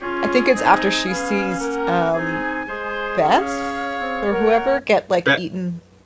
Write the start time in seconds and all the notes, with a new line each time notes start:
0.00 C#4 F4 G#4 C#5
0.53 C4 D#4 D#5
1.06 B3 C#4 F5
1.58 A#3 A#4 F#5
2.12 C4 D#4 G#4 G#5
2.66 G#3 G#4 C5
3.21 C#4 C#5 F5
3.99 C4
4.28 A#3 A#4 F#5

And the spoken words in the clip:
I think it's after she sees um Beth or whoever get like eaten.